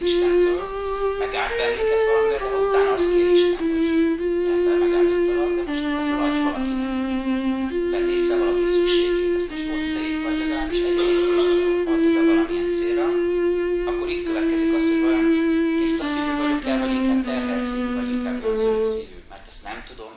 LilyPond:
\new Staff \with { instrumentName = "viola" } { \time 4/4 \tempo 4 = 101 f'4 g'4. ais'8 a'4 | g'4 f'4 e'4 f'4~ | f'4. d'4. c'4~ | c'4 f'2. |
dis'2 f'2 | e'4 f'2. | e'2. d'4 | c'4 b2 a4 | }